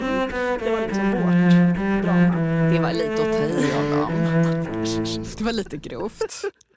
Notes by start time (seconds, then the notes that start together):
0.00 C4
0.30 B3
0.59 A3
0.91 G3
1.16 F3
1.77 G3
2.03 F3
2.34 E3
2.93 A3
3.49 D3
4.07 E3
4.68 A2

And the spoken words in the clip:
mm. Det var liksom vårt drama. Det var lite att ta i av dem. det, det var lite grovt.